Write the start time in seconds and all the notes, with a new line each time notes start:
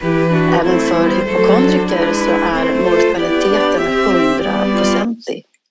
0.00 E3 E4 G4 B4
0.29 D4 F#4
0.63 A3 C4 E4 C5
0.96 G3 B3
1.25 F#3 A3 A4
1.58 D4
1.87 G#3 E4 B4
2.50 A3 C4 C5
2.84 F4 A4
3.15 B3 E4 G4 D5
3.48 D4
3.77 C4 E5
3.84 C4
4.41 G3 B3 D5
4.72 F4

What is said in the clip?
även för hypokondriker så är mortaliteten hundraprocentig.